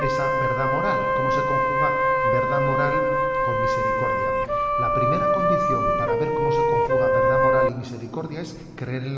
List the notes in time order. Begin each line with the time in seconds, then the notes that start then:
0.00 C5
4.47 D5
6.07 A#4
6.88 C5